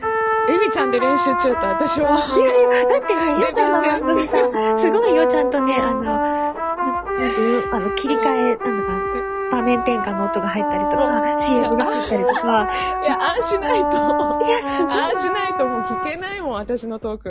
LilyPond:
\new Staff \with { instrumentName = "trombone" } { \time 4/4 \tempo 4 = 119 a'4. g'8 f'4 e'4 | d'8 c'8 b4 e'4 d'4 | c'8 b8 a4 b4 c'4 | d'4 e'8 f'8 g'2 |
a'4 g'2 fis'4 | e'4 d'2. | b8 e'8 fis'4. e'8 d'4~ | d'4 cis'4 fis'2 | }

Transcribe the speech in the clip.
えみちゃんで練習中って私は。だってね、よちゃんの番組さ、すごいよ、ちゃんとね、あの、ななんていう、あの、切り替え、なんだかえ、場面転換の音が入ったりとか、い CM が入ったりとか、いや、ああしないと。いや。ああしないともう聞けないもん、私のトーク。